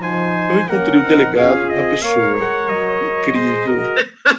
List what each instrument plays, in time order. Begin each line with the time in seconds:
0.00 double bass F3, horn D#4, trumpet C5 G#5
0.68 double bass A#3, horn C#4, trumpet A#4 F#5
1.00 double bass C4, horn D#4
1.35 double bass C#4, horn F4, trumpet G#4 F5
1.69 double bass C4, trumpet D#5
2.00 double bass A#3, horn A#4, trumpet C#5 F5
2.37 double bass G#3, trumpet F#5
2.68 double bass F#3, trumpet D#5
3.34 double bass G#3, horn G#4, trumpet C5
3.67 horn F#4, trumpet A#4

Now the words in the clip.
eu encontrei o delegado, uma pessoa incrível,